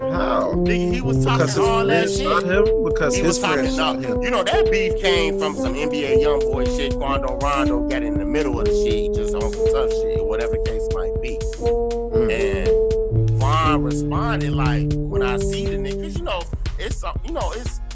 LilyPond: \new Staff \with { instrumentName = "tuba" } { \time 4/4 \tempo 4 = 119 c'4 f4 c4 g4~ | g4 a4 b4 c'4 | b4 a4 g4 c'8 b8 | a4 b4 cis'4 d'4~ |
d'4 gis2 a4~ | a2. ais4 | a8 g8 a4 a,4 d4~ | d2 g2 | }